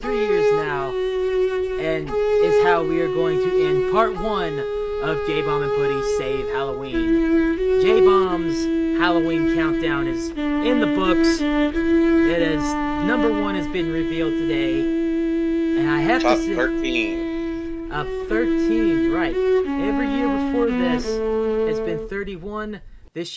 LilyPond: \new Staff \with { instrumentName = "viola" } { \time 4/4 \tempo 4 = 87 gis'4 fis'2 gis'4 | fis'2 gis'2~ | gis'2 e'4 fis'4 | e'2. d'4 |
e'8 d'8 e'4 d'2 | e'1~ | e'2 fis'8 e'4. | fis'8 cis'4. b8 a4. | }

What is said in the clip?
three years now, and is how we are going to end part one of J Bomb and Putty Save Halloween. J Bomb's Halloween countdown is in the books. It is number one has been revealed today, and I have Top to say thirteen. of 13, right. Every year before this has been 31. This